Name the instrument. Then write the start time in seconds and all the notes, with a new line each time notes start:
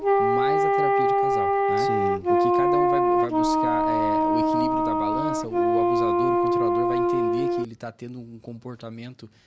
saxophone
0.00 G4
2.21 F4
3.27 D#4
5.47 F4